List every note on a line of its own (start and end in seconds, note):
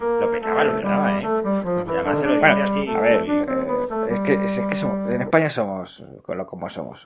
0.00 0.40 A#3
0.41 0.82 A3
0.83 1.21 G3
1.21 1.42 A3
1.43 1.64 G3
1.64 1.84 F3
1.86 2.03 E3
2.03 2.23 D3
2.23 2.43 D4
2.44 2.85 G3
2.85 3.26 A3
3.26 3.46 D4
3.46 3.66 C4
3.66 3.87 B3
3.89 4.08 A3
4.08 5.30 G3